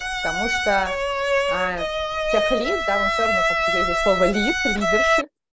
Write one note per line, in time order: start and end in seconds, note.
0.00 0.85 F#5
0.85 1.72 C#5
1.77 2.63 D#5
2.63 4.33 E5
4.33 4.77 F#5
4.81 5.21 E5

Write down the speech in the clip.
потому что а, техлид, да, он все равно, как бы есть слово лид, лидершип,